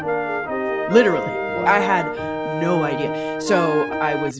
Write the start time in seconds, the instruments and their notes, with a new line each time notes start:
0.00 tuba A#3, trombone D4, horn A#4
0.07 trumpet F5
0.25 horn G#4
0.45 tuba C4, trombone D#4, horn G4, trumpet D#5
0.68 tuba A#3
0.88 tuba G#3, horn C5, trumpet F5
1.30 tuba G3, horn A#4
1.55 tuba F3
1.75 tuba A#3, trombone D4
2.16 tuba D#3, trombone D#4, trumpet G5
3.05 tuba D#4
3.45 tuba D4, trombone F4, trumpet G#5
3.89 trombone D#4, tuba D#4, trumpet G5